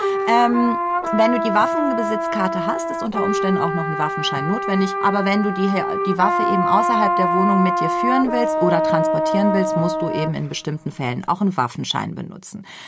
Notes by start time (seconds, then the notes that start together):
0.00 G4
0.52 F4
1.03 E4
3.15 G4
6.18 F4
8.26 D#4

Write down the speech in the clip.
Ähm, wenn du die Waffenbesitzkarte hast, ist unter Umständen auch noch ein Waffenschein notwendig. Aber wenn du die, die Waffe eben außerhalb der Wohnung mit dir führen willst oder transportieren willst, musst du eben in bestimmten Fällen auch einen Waffenschein benutzen.